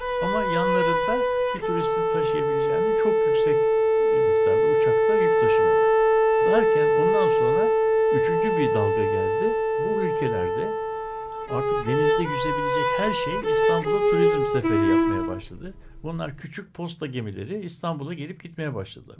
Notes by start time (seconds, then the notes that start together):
0.00 B4
1.60 A4
11.47 G#4
11.85 A4
12.24 B4
13.43 A4
13.84 G#4
14.62 E4